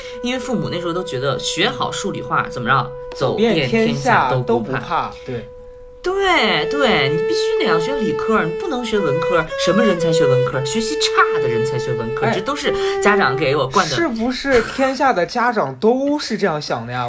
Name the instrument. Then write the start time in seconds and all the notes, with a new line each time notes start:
violin
0.00 B4
6.34 A4
8.94 B4
9.48 C#5
9.98 B4
10.53 A4
12.62 G4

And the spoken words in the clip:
因为父母那时候都觉得学好数理化怎么着，走遍天下都不不怕，对，对对，你必须得要学理科，你不能学文科。什么人才学文科？学习差的人才学文科，哎这都是家长给我灌的。是不是天下的家长都是这样想的呀？